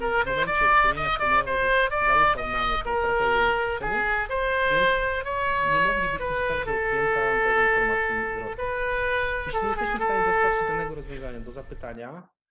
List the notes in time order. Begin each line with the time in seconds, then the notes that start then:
0.00 A#4
0.26 C5
0.46 D5
0.95 D#5
1.19 D5
1.45 C5
1.90 D5
2.36 D#5
2.85 A#4
3.81 G#4
4.29 C5
5.24 C#5
6.19 B4
6.65 A4
8.58 B4
9.53 A4
9.76 G#4
9.99 A4